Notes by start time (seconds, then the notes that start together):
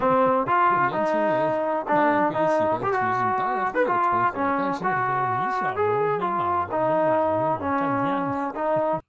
0.00 C4
0.46 F4
0.92 D#4
1.88 D4
2.33 D#4
2.83 G4
2.93 F#4
3.74 B4
3.87 F4
4.34 C#4
4.83 F#4
5.75 G#4
6.20 F4
6.71 D#4
7.60 C#4
8.55 D#4